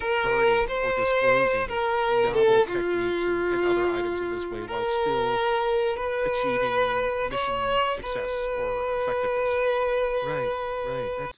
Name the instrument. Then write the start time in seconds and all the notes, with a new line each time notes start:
violin
0.00 A#4
0.68 C5
1.68 A#4
2.33 A4
2.67 F4
4.67 A#4
5.97 B4
7.31 C#5
8.02 B4